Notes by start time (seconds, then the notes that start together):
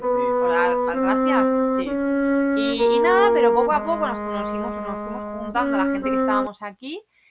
0.00 B3
0.92 C4
1.84 C#4
2.77 A#3
3.70 G#3
5.53 C#4
6.01 C4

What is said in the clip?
Sí, sí. Por dar las gracias, sí. Y, y nada, pero poco a poco nos, nos, fuimos, nos fuimos juntando a la gente que estábamos aquí